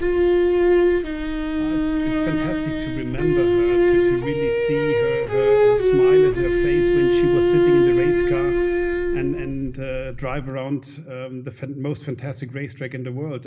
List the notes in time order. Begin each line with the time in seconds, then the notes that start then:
0.00 F4
1.03 D#4
3.18 F4
4.22 A#4
5.28 G#4
5.79 F#4
6.34 F4